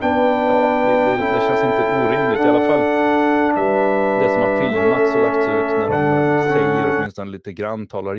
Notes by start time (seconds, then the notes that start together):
0.00 B3 D4 B4 G5
1.18 C#4 E4 A4
2.34 D4 F#5
3.55 G3 B4 E5
4.70 A3 C#4 A4
5.87 D3 D4 F#5
6.48 C#4